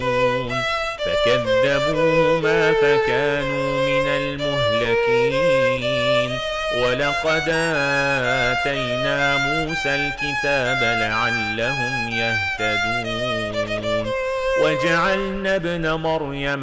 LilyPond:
\new Staff \with { instrumentName = "violin" } { \time 4/4 \tempo 4 = 124 b'4 e''4 d''4 c''8 d''8 | b'4 a'2 c''4~ | c''4 d''4 ais'4 c''4 | d''4 dis''4. f''8 fis''8 ais''8 |
gis''4 f''4 dis''4 f''4 | g''4 gis''4 f''4 g''4 | gis''4 g''4 f''4 dis''4 | d''16 dis''16 d''8 c''2. | }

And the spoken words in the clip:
فكذبوهما فكانوا من المهلكين. ولقد آتينا موسى الكتاب لعلهم يهتدون. وجعلنا ابن مريم